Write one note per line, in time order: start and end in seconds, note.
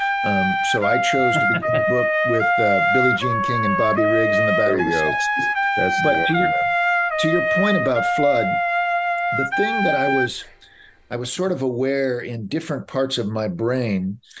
0.00 0.79 G5
0.81 1.60 F5
1.61 2.39 D#5
2.39 3.18 F5
3.20 3.95 C#5
3.95 4.74 D#5
4.78 5.55 G#5
5.55 6.33 G5
6.33 7.10 F5
7.10 7.89 D#5
7.94 9.51 F5
9.51 10.30 G5